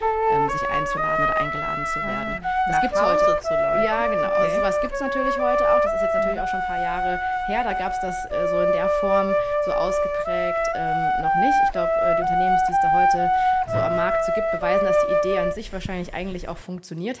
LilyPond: \new Staff \with { instrumentName = "flute" } { \time 4/4 \tempo 4 = 123 a'4 cis''4 dis''4 e''4~ | e''4 fis''4 d''4 e''4 | d''2 cis''4 d''4 | e''4 fis''2.~ |
fis''4 d''2.~ | d''4 e''4 fis''4 g''4 | e''4 fis''4 g''4 fis''4 | e''2 d''2 | }